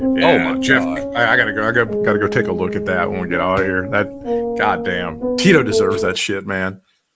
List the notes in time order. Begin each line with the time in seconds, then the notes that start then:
0.00 C4
0.93 C#4
1.87 G#3
3.29 C#4
4.25 A#3
5.21 B3
5.69 A3